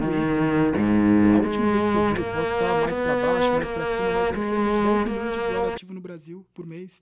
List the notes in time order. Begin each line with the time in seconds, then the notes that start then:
0.00 D#3
0.76 G#2
1.43 G#3
2.17 A#3
2.89 B3
3.61 A#3
4.34 G#3
5.06 A#3